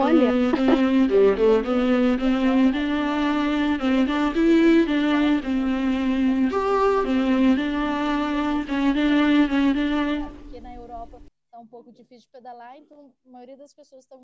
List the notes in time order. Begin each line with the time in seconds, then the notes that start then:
0.00 B3
0.55 C4
1.09 G3
1.36 A3
1.64 B3
2.18 C4
2.72 D4
3.79 C4
4.06 D4
4.34 E4
4.86 D4
5.43 C4
6.51 G4
7.04 C4
7.57 D4
8.68 C#4
8.95 D4
9.48 C#4
9.74 D4